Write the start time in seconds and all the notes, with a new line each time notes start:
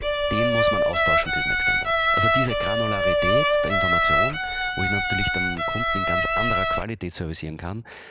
0.02 D5
0.93 E5
1.25 F#5
1.84 E5
2.49 D5
3.69 E5
4.33 F#5
5.57 E5